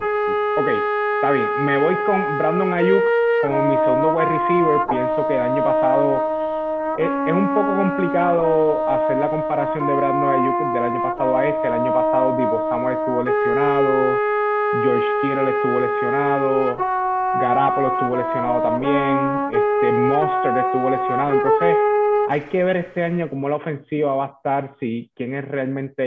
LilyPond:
\new Staff \with { instrumentName = "trombone" } { \time 4/4 \tempo 4 = 86 gis'1 | ais'4 dis'4 f'4 dis'4~ | dis'2 cis'2 | dis'2 f'2 |
dis'2. gis'4~ | gis'1 | fis'2 e'8 dis'8 cis'4 | gis'4 fis'4. gis'16 a'16 gis'4 | }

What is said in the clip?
uf. ok, está bien. Me voy con Brandon Ayuk como mi segundo wide receiver. Pienso que el año pasado es, es un poco complicado hacer la comparación de Brandon Ayuk del año pasado a este. El año pasado Divo Samuel estuvo lesionado, George Kittle estuvo lesionado, Garapolo estuvo lesionado también, este Monster estuvo lesionado. Entonces, hay que ver este año cómo la ofensiva va a estar, si quién es realmente